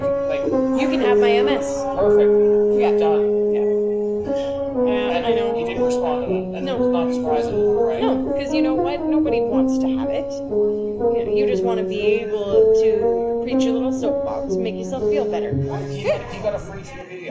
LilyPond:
\new Staff \with { instrumentName = "tuba" } { \time 4/4 \tempo 4 = 120 cis'4 c'4 gis4 cis'4 | gis1~ | gis8 cis'4 b4 ais4 b8~ | b8 fis4 b4 ais8 gis8 ais8 |
c'8 cis'8 dis'8 f'8 dis'8 ais8 c'4 | cis'4 gis4 ais8 gis8 fis4 | gis4 a4 ais4 c'4 | cis'4 fis4 gis4 cis4 | }